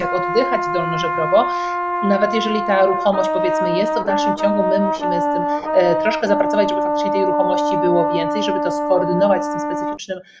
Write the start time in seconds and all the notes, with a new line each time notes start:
0.00 F4
3.12 D#4
4.07 D4
4.37 D#4
4.99 D4
5.64 D#4
6.23 D4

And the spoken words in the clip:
jak oddychać dolnożebrowo, nawet jeżeli ta ruchomość powiedzmy jest, to w dalszym ciągu my musimy z tym e, troszkę zapracować, żeby faktycznie tej ruchomości było więcej, żeby to skoordynować z tym specyficznym